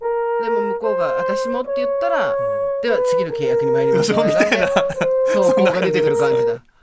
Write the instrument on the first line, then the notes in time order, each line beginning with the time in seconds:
horn
0.01 A#4
0.82 C5
1.64 C#5
2.87 B4
3.29 A#4
4.09 D#5
4.51 C#5
4.94 C5
5.77 A#4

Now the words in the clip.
でも向こうが「私も」って言ったら、ん。では次の契約に参りましょう。みたいな。そう効果出てくる感じだ。